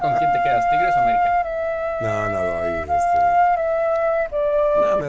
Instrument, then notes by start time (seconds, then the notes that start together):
flute
0.00 F5
1.43 E5
2.87 F5
3.56 E5
4.31 D5